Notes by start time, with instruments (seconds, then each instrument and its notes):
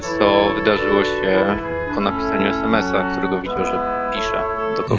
0.00 bassoon E3, clarinet E4, oboe A4, flute C#5
0.72 bassoon D3, clarinet F#4, flute B4
1.26 bassoon E3, clarinet E4
1.62 oboe G#4
1.85 clarinet D4
1.98 bassoon A2, clarinet C#4, oboe E4, flute A4
2.71 bassoon F#3, oboe F#4
3.43 bassoon G#3, clarinet B3, oboe E4, flute B4
4.13 bassoon A3, flute C#5
4.21 clarinet A3
4.54 clarinet A4